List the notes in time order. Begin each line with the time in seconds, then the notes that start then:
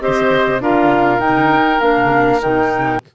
0.00 C4 G4 C5 D#5
0.59 D4 F4 A#4 F5
1.18 D#4 G5
1.80 A#3 D4 F5
2.40 D#3 D#4 G5